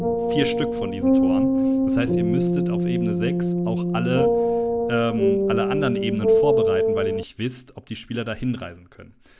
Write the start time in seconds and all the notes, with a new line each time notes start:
0.00 A#3
1.02 C4
2.07 F3
4.15 A#3
5.17 G3
6.22 A3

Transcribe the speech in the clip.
vier Stück von diesen Toren. Das heißt, ihr müsstet auf Ebene 6 auch alle, ähm, alle anderen Ebenen vorbereiten, weil ihr nicht wisst, ob die Spieler da hinreisen können.